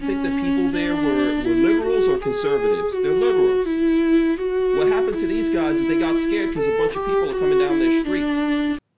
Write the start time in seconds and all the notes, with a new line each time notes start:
0.00 C#4
0.73 D4
1.45 E4
1.82 F#4
2.21 G#4
2.92 F#4
3.65 E4
4.37 F#4
5.13 E4
6.55 A4
6.93 G4
7.31 F#4
7.68 E4
8.04 D4